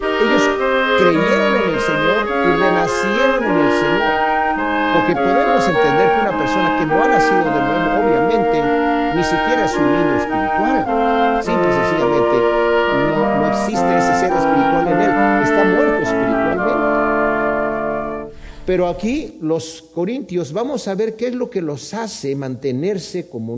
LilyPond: <<
  \new Staff \with { instrumentName = "flute" } { \time 4/4 \tempo 4 = 105 dis''1 | f''8 g''8 gis''2 g''4 | gis''4 f''4 g''4 gis''4 | g''4 f''2. |
g''4 gis''4 g''4 f''4 | dis''4 d''2 dis''4 | f''4 g''4 f''4 e''8 d''8 | e''4 d''2. | }
  \new Staff \with { instrumentName = "oboe" } { \time 4/4 ais'4 c''4 cis''4 c''4 | cis''4 c''4 ais'2 | c''4 cis''2 c''4 | g'4 c''4 ais'2~ |
ais'2. c''4 | a'4 ais'2. | a'4 ais'4 a'2~ | a'8 g'8 f'2. | }
  \new Staff \with { instrumentName = "clarinet" } { \time 4/4 g'4. gis'8 ais'4. gis'8~ | gis'2 f'4 dis'4~ | dis'4 gis'4 ais'4 dis'4~ | dis'2. d'4 |
dis'4 f'4 dis'4 c'4 | f'2. ais4 | c'4 cis'4 d'2 | cis'4 a2. | }
  \new Staff \with { instrumentName = "bassoon" } { \time 4/4 dis'8 d'8 c'4 g4 gis4 | cis'8 dis'8 f'8 c'8 d'4 dis'4 | gis4 cis'8 c'8 ais4 gis4 | ais4 gis4 ais2 |
dis'4 d'4 dis'4 a4 | f4 ais4. gis8 g4 | f4 e4 f8 g8 a4 | a,4 d2. | }
>>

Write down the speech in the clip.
ellos creyeron en el Señor y renacieron en el Señor. Porque podemos entender que una persona que no ha nacido de nuevo, obviamente, ni siquiera es un niño espiritual. Simple y sencillamente no, no existe ese ser espiritual en él, está muerto espiritualmente. Pero aquí los corintios vamos a ver qué es lo que los hace mantenerse como